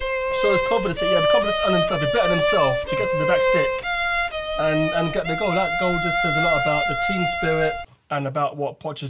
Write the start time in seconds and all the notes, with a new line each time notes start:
0.00 C5
0.96 D5
1.42 D#5
1.89 D5
2.86 C5
3.82 F5
4.30 D#5
5.23 F5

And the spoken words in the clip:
shows confidence that he had the confidence on himself. He bet on himself to get to the back stick and and get the goal. That goal just says a lot about the team spirit, and about what Poch is